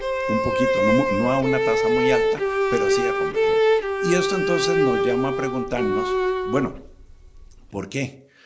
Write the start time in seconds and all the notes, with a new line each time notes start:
0.00 C5
1.42 A4
2.38 G4
3.34 A4
3.82 G4
5.76 F#4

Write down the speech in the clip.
un poquito, no, no, a una tasa muy alta, pero sí a converger. Y esto entonces nos llama a preguntarnos, bueno, ¿por qué?